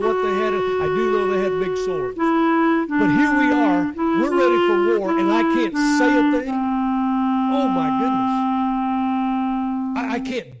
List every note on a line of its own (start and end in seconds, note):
0.00 2.14 F#4
2.16 2.86 E4
2.86 3.94 D4
3.94 4.28 E4
4.28 4.99 F4
5.04 5.70 E4
5.70 6.42 D4
6.44 10.36 C4